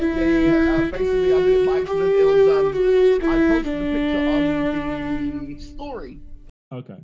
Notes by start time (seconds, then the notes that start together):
0.00 E4
0.95 F#4
1.86 G4
2.73 F#4
3.21 E4
3.64 D4